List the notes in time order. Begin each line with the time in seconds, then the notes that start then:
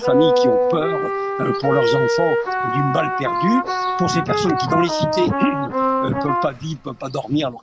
0.00 B3
0.81 G4
1.63 A#4
2.45 F#4
3.24 F4
3.66 F#4
4.27 G#4
4.47 F#4
4.69 F4
4.87 D#4
5.29 C#4
5.70 C4
6.11 C#4
6.27 F4